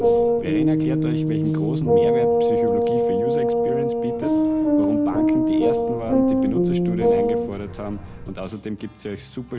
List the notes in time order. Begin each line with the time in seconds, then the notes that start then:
0.00 A#3
0.43 D#3
1.86 A#3
4.21 D#4
4.64 D4
5.13 D#4
5.60 A#3
6.09 C4
6.53 F3
7.00 A#3